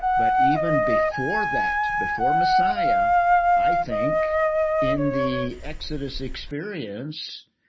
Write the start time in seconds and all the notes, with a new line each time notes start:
0.00 F#5
0.55 D#5
1.11 G#5
2.17 F#5
2.75 F5
3.88 D#5
4.96 C#5